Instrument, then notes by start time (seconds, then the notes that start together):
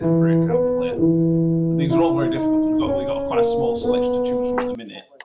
tuba
0.01 E3
0.48 B3
0.98 E3
1.90 E4
2.35 D#4
2.86 C#4
3.33 A#3
3.83 B3